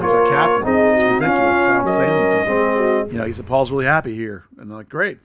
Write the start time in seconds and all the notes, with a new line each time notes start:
0.00 A#3 F4 A#4 C#5
0.63 C4 D#4 G#4 D#5
0.93 F#4
1.20 C#4 F4 F5
1.26 C#4
1.83 F#3 A#4 D#5
2.45 G#3 C4 G#4
2.75 F#4